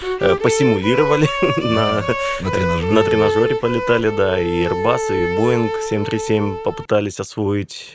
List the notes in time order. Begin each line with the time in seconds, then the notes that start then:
0.02 F#4
0.19 G4
0.40 A4
0.82 B4
1.22 C#5
1.60 D5
2.00 C#5
2.45 B4
2.80 A4
3.62 B4
4.05 A4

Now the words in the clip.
э, посимулировали на, на, тренажере. на тренажере полетали, да, и Airbus, и Boeing 737 попытались освоить.